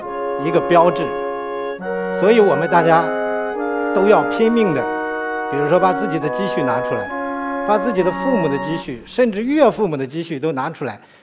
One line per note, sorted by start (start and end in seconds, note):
0.00 1.77 C#3
0.00 1.76 F4
0.00 1.78 G#4
0.00 1.80 C#5
1.77 2.66 F#3
1.77 2.67 C#5
1.77 3.56 F#5
1.84 2.67 A#4
2.66 3.54 C4
2.66 4.40 G#4
2.66 3.53 D#5
3.53 4.42 D4
3.53 6.18 A#4
3.53 4.42 F5
4.40 5.75 D#4
4.40 7.04 F#4
4.40 6.19 F#5
5.75 6.19 C#4
6.19 7.05 B3
6.19 7.08 D#5
6.19 7.96 G#5
7.05 7.93 C#4
7.05 7.97 F4
7.05 8.84 C#5
7.96 8.85 F#3
7.96 8.86 C#4
7.96 8.84 A#5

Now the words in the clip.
一个标志，所以我们大家都要拼命的，比如说把自己的积蓄拿出来，把自己的父母的积蓄，甚至岳父母的积蓄都拿出来，